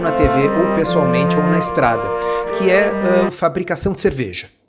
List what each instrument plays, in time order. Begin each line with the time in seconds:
0.00 cello A3, trombone C4, horn C5, flute F5
0.40 cello G3, horn A#4, flute D#5
0.82 cello F3, trombone F4, horn A4, flute D5
1.25 flute D#5
1.64 cello A#3, horn A#4, flute D5
2.47 cello A3, trombone G4
2.90 cello G3, flute D#5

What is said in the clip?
na TV, ou pessoalmente, ou na estrada, que é a uh, fabricação de cerveja.